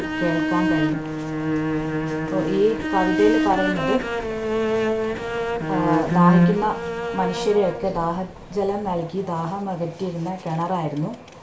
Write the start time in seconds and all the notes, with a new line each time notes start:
0.00 D#4
0.92 D#3
2.81 D#4
3.54 D4
3.76 C4
4.01 A#3
4.22 A3
5.17 A#3
5.60 D#3
6.10 F3
6.54 A#3